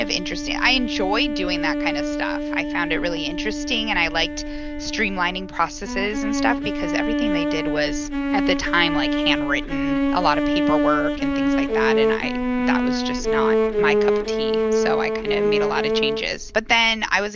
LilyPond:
\new Staff \with { instrumentName = "viola" } { \time 4/4 \tempo 4 = 118 d'1~ | d'1~ | d'2.~ d'8 b8 | cis'4 d'2. |
cis'4 d'2 cis'4 | d'2 cis'4 a4 | b2 a4 gis4 | a2 gis4 a4 | }